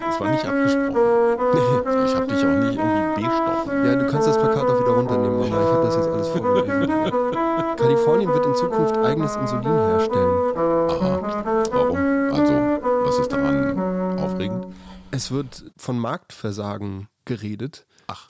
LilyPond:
\new Staff \with { instrumentName = "bassoon" } { \time 4/4 \tempo 4 = 131 e'8 dis'8 cis'4 ais4 b4 | c'4 cis'4 dis'4 e'4 | cis'4 a4 b4 b,4 | e2 b8 cis'8 dis'8 b8 |
e'4 ais4 b4 a4 | gis4 a4 b4 e4 | fis8 gis8 a8 b8 cis'4 d'4 | b4 cis'4 fis2 | }